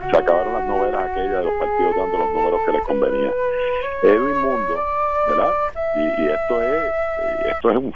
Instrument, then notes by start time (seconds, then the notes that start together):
flute
0.00 F#4
1.43 G#4
1.90 A4
2.86 B4
3.82 C#5
4.74 D5
5.74 E5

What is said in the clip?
Se acabaron las novelas aquellas de los partidos dando los números que les convenía. Edwin Mundo, ¿verdad? Y, esto es esto es